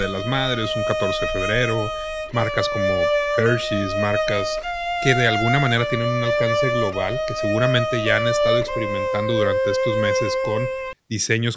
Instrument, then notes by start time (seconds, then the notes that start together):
violin
0.00 D#5
2.34 D5
3.45 D#5
4.62 F5
5.76 D5
6.92 D#5
8.05 D5
8.66 C5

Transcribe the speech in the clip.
de las Madres, un 14 de febrero, marcas como Hershey's, marcas que de alguna manera tienen un alcance global, que seguramente ya han estado experimentando durante estos meses con diseños